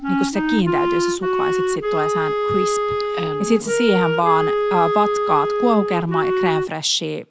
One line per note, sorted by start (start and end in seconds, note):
0.00 0.30 C#4
0.31 0.61 D#4
0.63 1.18 F4
1.18 1.79 F#4
1.79 3.61 G#4
3.64 4.23 A#4
4.23 6.04 G#4
6.08 6.67 F#4